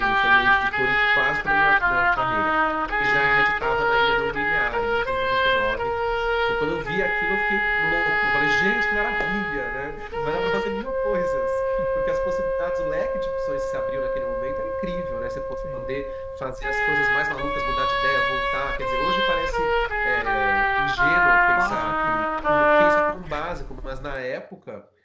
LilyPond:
\new Staff \with { instrumentName = "oboe" } { \time 4/4 \tempo 4 = 83 g'4 gis'4 g'8 f'8 dis'4 | gis'4 ais'4 gis'8 ais'8 c''4 | ais'4. gis'2~ gis'8~ | gis'2 ais'4 c''4~ |
c''1~ | c''2. gis'4 | cis''2 c''4 ais'8 gis'8 | g'4 f'4 dis'4 d'4 | }